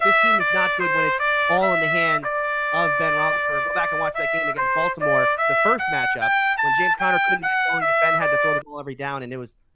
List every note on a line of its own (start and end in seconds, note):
0.00 0.39 E5
0.39 0.80 D5
0.80 1.19 C5
1.19 1.59 D5
1.61 2.22 E5
2.23 4.14 D5
4.14 4.55 E5
4.56 4.97 C5
5.00 5.37 D5
5.37 5.78 E5
5.78 6.19 F#5
6.20 6.57 G5
6.57 6.97 A5
6.98 7.39 G5
7.42 7.81 F#5
7.81 8.20 E5
8.20 8.61 D5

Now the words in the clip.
This team is not good when it's all in the hands of Ben Roethlisberger. Go back and watch that game against Baltimore, the first matchup when James Conner couldn't get going and Ben had to throw the ball every down, and it was